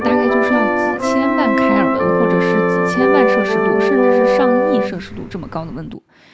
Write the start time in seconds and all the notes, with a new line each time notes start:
0.00 B3 D4 G4 D5
0.27 E4
0.50 D4 F4
0.96 C4 E4 E5
1.96 F3 A4 D5
2.95 G3 B3 G4
3.45 A3
3.93 B3